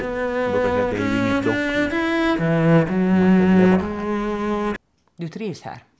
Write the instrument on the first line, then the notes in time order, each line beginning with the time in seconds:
cello
0.00 B3
0.97 C#4
1.43 D4
1.90 E4
2.38 E3
2.89 F#3
3.80 G#3